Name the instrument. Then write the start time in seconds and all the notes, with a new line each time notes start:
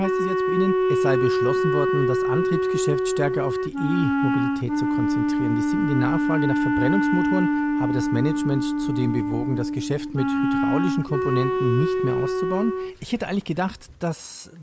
clarinet
0.00 F#4
3.70 C#4
4.64 D4
10.12 C#4
11.08 F#4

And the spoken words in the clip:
heißt es jetzt bei Ihnen, es sei beschlossen worden, das Antriebsgeschäft stärker auf die E-Mobilität zu konzentrieren. Die sinkende Nachfrage nach Verbrennungsmotoren habe das Management zudem bewogen, das Geschäft mit hydraulischen Komponenten nicht mehr auszubauen. Ich hätte eigentlich gedacht, dass